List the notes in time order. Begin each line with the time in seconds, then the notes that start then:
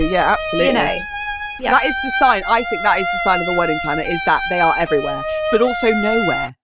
0.00 D#5
0.79 G#5
1.63 G5
2.42 F5
4.04 G5
4.86 D#5
5.66 F5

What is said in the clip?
Yeah, absolutely. you know yeah That is the sign. I think that is the sign of a wedding planner is that they are everywhere, but also nowhere.